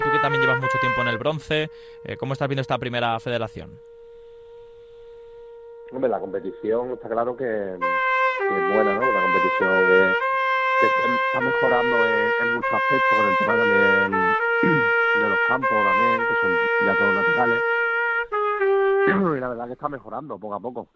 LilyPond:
\new Staff \with { instrumentName = "trumpet" } { \time 4/4 \tempo 4 = 100 a'8 ais'8 c''4 ais'2~ | ais'1~ | ais'1~ | ais'4 c''4 g'4 c''4 |
ais'4 c''2 ais'4~ | ais'4 c''4. ais'4 a'8 | ais'2 c''4 ais'4~ | ais'2~ ais'8 gis'8 g'4 | }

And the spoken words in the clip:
Tú que también llevas mucho tiempo en el bronce, ¿cómo estás viendo esta primera federación? Hombre, la competición está claro que, que es buena, ¿no? Una competición que que está mejorando en, muchos aspectos con el tema también de los campos también, que son ya todos naturales. y la verdad que está mejorando poco a poco.